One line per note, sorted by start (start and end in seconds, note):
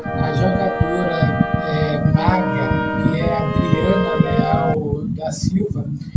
0.00 2.13 D#3
0.00 2.10 A#3
0.00 2.13 G4
0.00 4.21 D#5
2.10 3.19 G3
2.10 3.16 D#4
2.10 3.18 A#4
3.18 3.70 G#3
3.18 4.74 G#4
3.18 4.74 C5
3.70 4.20 A#3
4.20 4.72 G#3
4.20 4.74 F5